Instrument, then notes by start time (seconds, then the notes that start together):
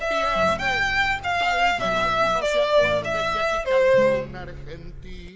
violin
0.00 E5
0.58 G5
1.23 F5
1.79 E5
2.41 D5
3.04 E5
3.65 C5